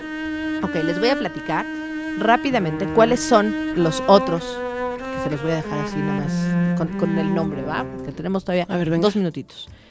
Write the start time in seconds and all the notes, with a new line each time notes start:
0.00 D#4
0.62 D4
1.25 D#4
2.50 D#3
3.14 D#4
3.77 C4
4.38 B3
4.99 C4
5.34 A#3
5.63 G#3
5.91 G3
6.24 F3
6.90 G3
7.50 C3